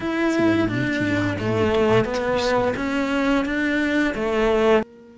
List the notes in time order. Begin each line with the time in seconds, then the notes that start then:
0.00 E4
0.68 D4
1.38 A3
2.04 B3
2.76 C#4
3.45 D4
4.14 A3